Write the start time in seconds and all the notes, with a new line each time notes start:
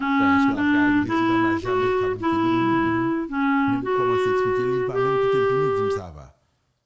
0.00 C#4
0.54 D4
1.06 E4
1.61 F#4
2.20 E4
3.28 C#4
3.82 F#4
4.91 G4